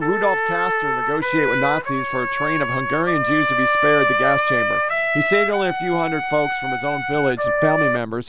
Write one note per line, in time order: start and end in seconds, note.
0.00 1.21 A4
1.21 1.82 B4
1.85 3.06 C#5
3.06 4.89 D5
4.89 5.50 E5
5.52 7.36 F#5
7.37 7.97 D5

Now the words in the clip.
Rudolf Kastner negotiate with Nazis for a train of Hungarian Jews to be spared the gas chamber. He saved only a few hundred folks from his own village and family members,